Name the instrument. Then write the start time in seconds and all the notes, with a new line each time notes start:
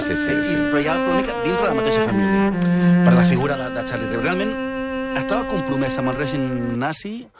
cello
0.00 D4
0.84 C4
1.24 A#3
1.66 A3
2.09 G3
2.52 F3
3.38 C4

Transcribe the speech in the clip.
Sí, sí, sí. I, però hi ha polèmica dintre de la mateixa família, per la figura de, de Charlie Rebel. Realment estava compromès amb el règim nazi